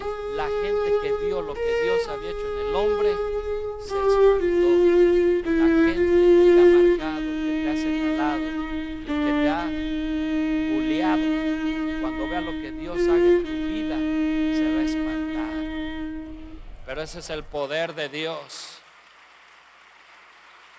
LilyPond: \new Staff \with { instrumentName = "viola" } { \time 4/4 \tempo 4 = 116 gis'2. ais'4 | gis'2.~ gis'8 g'8~ | g'8 f'2 e'4 f'8~ | f'4. dis'2~ dis'8~ |
dis'4. d'4 dis'4.~ | dis'1~ | dis'4 f'4 dis'2~ | dis'1 | }